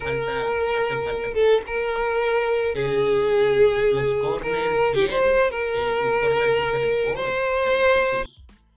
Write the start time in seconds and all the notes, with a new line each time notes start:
0.00 A#4
1.34 A4
1.66 A#4
2.75 G#4
4.43 A#4
4.94 G4
5.10 C5
5.50 A#4
7.15 C5